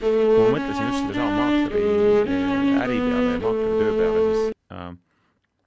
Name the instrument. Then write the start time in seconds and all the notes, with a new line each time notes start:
viola
0.02 A3
0.55 C#4
1.13 D4
1.70 G#3
2.26 C#4
2.83 B3
3.41 A3